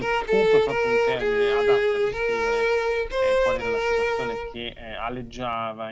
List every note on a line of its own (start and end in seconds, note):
0.00 0.24 A#4
0.27 0.68 A4
0.68 1.16 A#4
1.19 2.12 G#4
2.12 3.07 A#4
3.10 3.58 C5
3.58 4.53 A#4